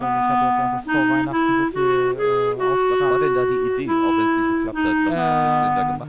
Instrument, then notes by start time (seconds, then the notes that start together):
clarinet
0.00 B3
0.85 D#4
1.29 E4
1.72 F#4
2.15 G#4
2.56 F#4
3.84 E4
4.72 D#4
5.14 B3